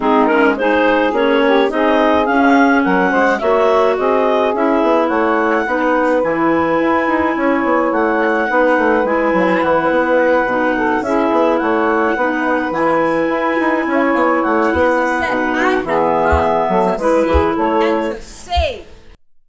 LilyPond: <<
  \new Staff \with { instrumentName = "clarinet" } { \time 4/4 \tempo 4 = 106 gis'8 ais'8 c''4 cis''4 dis''4 | f''4 fis''4 e''4 dis''4 | e''4 fis''2 gis''4~ | gis''2 fis''2 |
gis''4 fis''2~ fis''8 e''8~ | e''8 fis''2 gis''4.~ | gis''4. fis''2~ fis''8 | e''2 b'4 cis''4 | }
  \new Staff \with { instrumentName = "saxophone" } { \time 4/4 dis'4 gis'4. g'8 gis'4~ | gis'4 ais'8 c''8 cis''4 gis'4~ | gis'4 cis''4 b'2~ | b'4 cis''2 b'4~ |
b'2. a'8 gis'8~ | gis'8 cis''4 b'2~ b'8~ | b'8 cis''4. b'4. fis'8 | gis'4. a'8 b'8 gis'8 a'4 | }
  \new Staff \with { instrumentName = "clarinet" } { \time 4/4 c'8 cis'8 dis'4 cis'4 dis'4 | cis'2 fis'2 | e'2 dis'4 e'4~ | e'2. dis'4 |
e'2~ e'8 dis'4 e'8~ | e'4. dis'4 e'4.~ | e'2. dis'4 | b2 e'2 | }
  \new Staff \with { instrumentName = "bassoon" } { \time 4/4 gis2 ais4 c'4 | cis'4 fis8 gis8 ais4 c'4 | cis'8 b8 a4 b4 e4 | e'8 dis'8 cis'8 b8 a4 b8 a8 |
gis8 fis8 e8 b4 b,4 cis'8 | b8 a4 b4 e4 e'8 | dis'8 cis'8 b8 a8 b4 b,4 | e4. fis8 gis8 e8 a4 | }
>>